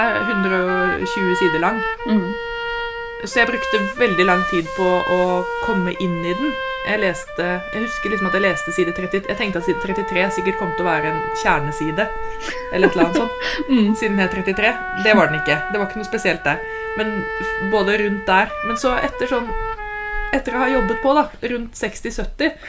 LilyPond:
\new Staff \with { instrumentName = "oboe" } { \time 4/4 \tempo 4 = 91 f'4 g'8 ais'4 a'8 ais'4~ | ais'4 c''4 d''4 c''4 | ais'4 c''2 d''4~ | d''2 c''8 ais'8 a'4~ |
a'2. b'4~ | b'4 a'4 fis'2~ | fis'4 a'2. | d''8 cis''8 b'8 a'8 gis'4 a'4 | }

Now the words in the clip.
er 120 sider lang. Mm. Så jeg brukte veldig lang tid på å komme inn i den. Jeg leste, jeg husker liksom at jeg leste side 30, jeg tenkte at side 33 sikkert kom til å være en kjerneside. Eller et eller annet sånt. Mm. Siden den het 33. Det var den ikke. Det var ikke noe spesielt der. Men både rundt der Men så etter sånn Etter å ha jobbet på, da, rundt 60-70,